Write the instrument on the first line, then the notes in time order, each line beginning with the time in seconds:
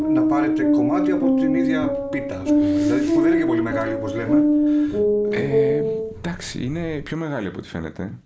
tuba
0.00 D#4
0.60 D4
1.19 C4
1.82 C#4
2.45 D4
3.06 E4
3.69 C#4
4.27 D4
4.92 G#3
5.49 A3